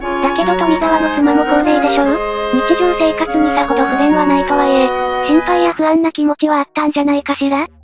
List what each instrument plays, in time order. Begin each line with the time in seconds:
0.00 bassoon C#3, clarinet F4, oboe C#5, flute G#5
0.40 bassoon F#3, clarinet F#4, flute A#5
0.62 clarinet F4
0.80 bassoon G#3, clarinet D#4, oboe C5, flute G#5
1.22 bassoon A#3, clarinet C#4, oboe A#4, flute F#5
1.41 bassoon C4, clarinet D#4
1.62 bassoon C#4, clarinet F4, oboe G#4, flute F5
1.83 clarinet G4, oboe A#4
2.02 bassoon G#3, clarinet G#4, oboe C5, flute D#5
3.26 bassoon C#4, oboe C#5, flute F5
3.67 bassoon A#3, clarinet C#4, flute F#5
3.87 bassoon G#3
4.08 bassoon F#3, clarinet F#4, flute A#5
4.46 bassoon B3, oboe D#5, flute F#5
5.31 clarinet B4, flute G#5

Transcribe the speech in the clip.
だけど富沢の妻も高齢でしょう？日常生活にさほど不便はないとはいえ、心配や不安な気持ちはあったんじゃないかしら？